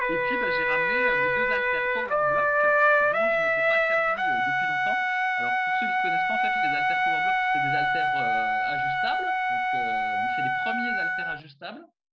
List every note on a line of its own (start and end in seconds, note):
0.00 2.07 B4
2.09 3.13 D5
3.13 4.16 E5
4.17 11.40 F#5